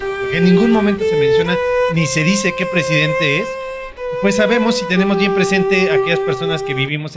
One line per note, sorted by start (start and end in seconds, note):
0.00 0.97 G4
0.98 1.44 A4
1.44 1.94 B4
1.95 3.92 C5
3.96 4.93 B4
4.93 6.89 G4